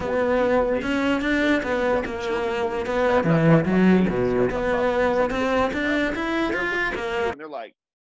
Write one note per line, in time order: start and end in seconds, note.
0.00 0.82 B3
0.82 1.21 C#4
1.21 1.62 D4
1.62 2.03 B3
2.05 2.86 A#3
2.86 3.24 B3
3.24 3.64 E3
3.65 4.06 F#3
4.09 4.50 B2
4.50 5.30 B3
5.30 5.71 C4
5.73 6.14 D4
6.15 6.52 E4
6.52 6.93 F4
6.94 7.33 A#3